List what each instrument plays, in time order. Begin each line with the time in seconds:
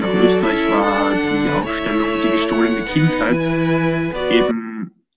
0.00 cello F#3, viola F#4, violin A4 D5
0.42 cello C#4, viola E4, violin E5
0.80 cello D4, viola D4, violin F#5
1.23 cello D3
1.45 violin B4
1.63 cello A3, viola E4, violin C#5 E5
2.48 violin F#5
2.86 cello B3, viola D#4, violin B4
3.28 cello E3, viola E4, violin G#5
4.12 cello B3, viola F#4, violin D5